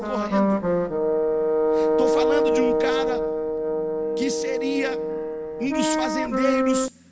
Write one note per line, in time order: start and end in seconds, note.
0.00 0.29 G#3
0.29 0.59 G3
0.61 0.88 F3
0.88 5.68 D#3
5.69 6.29 D#4
6.29 6.88 C4